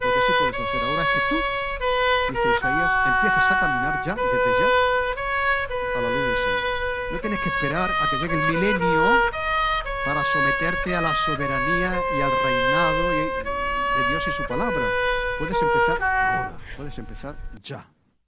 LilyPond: \new Staff \with { instrumentName = "oboe" } { \time 4/4 \tempo 4 = 116 b'4 cis''2~ cis''8 b'8~ | b'8 ais'8 fis'2. | b'2 cis''4 b'4~ | b'2 cis''4 dis''4 |
cis''8 b'8 ais'4 dis''4 cis''4~ | cis''4 dis''4 cis''4 c''4~ | c''2 cis''2 | b'2 ais'4 fis'4 | }